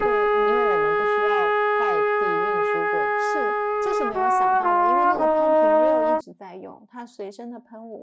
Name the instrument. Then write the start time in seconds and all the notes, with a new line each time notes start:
trombone
0.00 G#4
4.14 F#4
4.63 F4
5.18 D#4